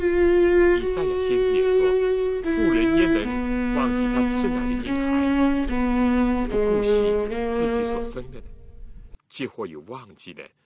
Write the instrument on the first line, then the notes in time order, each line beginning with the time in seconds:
viola
0.00 F4
0.81 F#4
2.44 E4
3.23 B3
4.86 C#4
5.68 B3
6.50 G#3
7.30 A#3